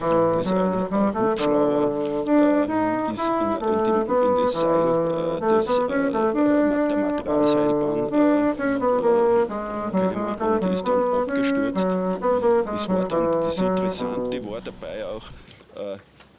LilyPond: \new Staff \with { instrumentName = "bassoon" } { \time 4/4 \tempo 4 = 133 e4 fis4 g8 a8 d4~ | d4 d'4 dis'4 e'4 | a4 b4 e2 | a8 b8 cis'8 a8 d'2 |
d2 d'4 cis'8 b8 | ais4 gis4 fis8 gis8 a8 fis8 | b4 cis'4 fis4 b8 ais8 | gis8 fis8 e4 fis4 b,4 | }